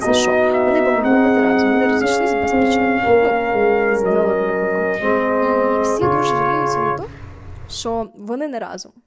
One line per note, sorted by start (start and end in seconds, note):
0.00 1.03 B3
0.00 2.03 D#4
0.00 1.00 F#4
0.00 0.50 D#5
0.52 1.02 E5
1.02 2.00 C4
1.02 3.02 G#4
1.02 2.01 F#5
2.00 2.50 C#4
2.00 5.00 C#4
2.00 4.01 F5
2.51 3.01 C4
3.02 3.52 A#3
3.02 5.02 A#4
3.52 4.02 G#3
4.02 5.01 F#3
4.02 6.01 D#5
5.00 6.01 G#3
5.00 6.00 C4
5.00 7.03 G#4
6.00 7.01 C#3
6.00 7.00 F4
6.00 7.01 C#5